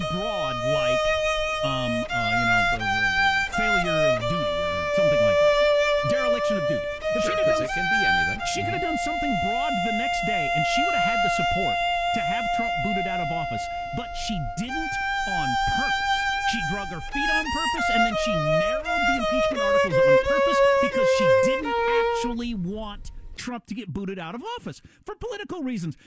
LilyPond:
\new Staff \with { instrumentName = "violin" } { \time 4/4 \tempo 4 = 86 dis''2. f''4 | g''4 f''8 dis''8 d''2~ | d''2 dis''4 g''4 | f''1~ |
f''1~ | f''4 g''2.~ | g''8 gis''8 ais''8 f''8 dis''4 f''8 dis''8 | cis''8 c''8 cis''4 c''4 ais'4 | }